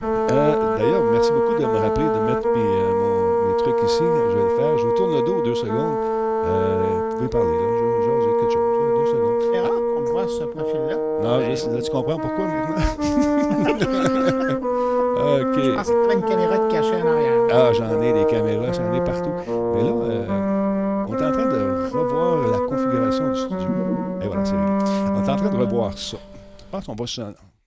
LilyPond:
\new Staff \with { instrumentName = "bassoon" } { \time 4/4 \tempo 4 = 74 a4 ais4 a4 ais4~ | ais2. a4~ | a4 ais2.~ | ais4 dis2 dis'4 |
d'4 c'4 b4 c'8 ais8 | a4 ais4 dis4 f4 | ais,4 g4 c'4 b4 | c'4 fis4 g2 | }